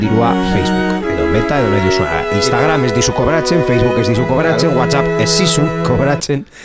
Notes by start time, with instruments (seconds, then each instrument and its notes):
0.00 cello F#3, viola C#4, violin A#4 F#5
0.50 viola D#4
1.00 cello C#4, viola E4, violin G#4 E5
1.52 viola F#4, violin A#4
2.06 cello B3, viola G#4, violin B4
3.09 viola F#4, violin D#5
4.13 cello E3, viola G#4, violin E5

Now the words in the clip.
dirua Facebook. Edo meta edo nahi duzu Instagram ez dizu kobratzen, Facebook ez dizu kobratzen Claro. Whatsapp ez zizun kobratzen